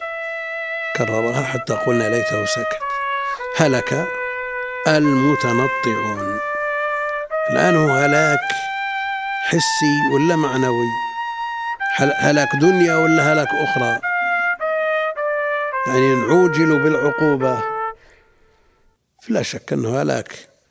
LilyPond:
\new Staff \with { instrumentName = "trumpet" } { \time 4/4 \tempo 4 = 107 e''2. dis''4~ | dis''4 cis''4 b'2~ | b'4 c''2 d''4~ | d''4 dis''4 f''4 g''4~ |
g''4 a''4 ais''2~ | ais''4 g''4 gis''8 g''8 f''4 | g''4 f''4 dis''4 d''4 | c''4 ais'2 a'4 | }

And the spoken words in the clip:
كررها حتى قلنا ليته سكت. هلك المتنطعون. الآن هو هلاك. حسي ولا معنوي؟ هلاك دنيا ولا هلاك أخرى؟ يعني نعوجل بالعقوبة. فلا شك أنه هلاك